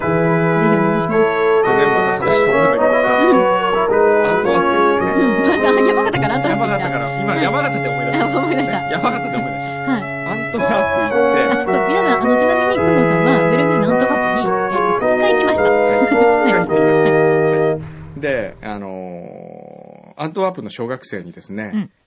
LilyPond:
<<
  \new Staff \with { instrumentName = "trumpet" } { \time 4/4 \tempo 4 = 108 b'2 cis''4 dis''4 | e''4 dis''4 cis''4 b'4 | cis''4 dis''2 f''4~ | f''1~ |
f''2 e''4 gis''4 | fis''4 e''4 dis''4 e''4~ | e''4 dis''4 cis''4 dis''4 | f''2 dis''2 | }
  \new Staff \with { instrumentName = "horn" } { \time 4/4 gis'2 a'2 | b'8 cis''4 b'4 ais'4 gis'16 fis'16 | f'4 ais'4 gis'2~ | gis'1~ |
gis'2. cis''4~ | cis''4 ais'4 b'2~ | b'2 ais'8 gis'8 fis'4 | b'4 ais'8 gis'8 g'2 | }
  \new Staff \with { instrumentName = "trombone" } { \time 4/4 e'2. fis'4 | e'8 cis'8 dis'16 e'16 fis'4~ fis'16 e'16 dis'4 | cis'2 c'4 cis'4~ | cis'1~ |
cis'2. e'4 | cis'4 fis'2 gis'4~ | gis'4 fis'4. f'8 dis'4~ | dis'4 d'4 ais2 | }
  \new Staff \with { instrumentName = "tuba" } { \time 4/4 e2 a4 gis8 fis8 | gis8 ais8 b4 fis4 gis4 | ais8 gis8 fis4 gis4 cis4~ | cis1~ |
cis2. cis'4 | ais4 fis4 b4 e4~ | e4 b4 fis4 b8 ais8 | gis4 ais4 dis2 | }
>>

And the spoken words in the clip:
そうね。ぜひお願いします。でね、また話飛ぶんだけどさ、うん。アントワープ行ってね。うん。また、山形からアントワープ行った。山形から、今はい山形で思い出した。あ 思い出したね山形で思い出した。はい。アントワープ行って、あ、そう、皆さん、あの、ちなみに、くんのさんは、ベルギーのアントワープに、えっ、と、二日行きました。はい。二日行ってきました。ははいい。で、あのーアントワープの小学生にですね、うん